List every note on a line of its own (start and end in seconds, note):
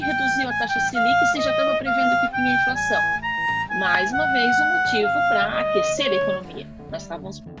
0.00 0.46 G5
0.48 0.68 G#5
0.68 0.91 G5
0.93 1.36 F5
1.36 1.81 D#5
1.84 2.30 F5
2.31 2.74 G5
2.74 3.20 G#5
3.21 3.67 A#5
3.68 4.11 G#5
4.11 5.02 F#5
5.02 5.47 F5
5.51 5.97 D#5
5.97 6.43 C#5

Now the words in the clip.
reduziu a taxa Selic se já estava prevendo que tinha inflação? Mais uma vez, um motivo para aquecer a economia. Nós estávamos,